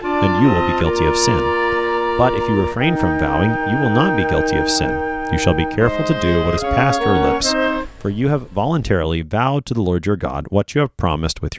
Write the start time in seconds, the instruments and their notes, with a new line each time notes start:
0.00 bassoon D4, clarinet F4, oboe D5, flute A5
0.42 bassoon C4, oboe D#5
0.84 bassoon A#3, oboe D5, flute A#5
2.75 clarinet D#4, bassoon D#4, oboe A#4, flute G5
3.59 bassoon D#3
5.78 bassoon G#3, oboe C5, flute D#5
6.19 clarinet G#4
6.59 bassoon C#4, oboe C#5, flute F5
6.98 bassoon A#3, clarinet C#4, flute F#5
7.41 bassoon C4, clarinet D#4, oboe C5, flute D#5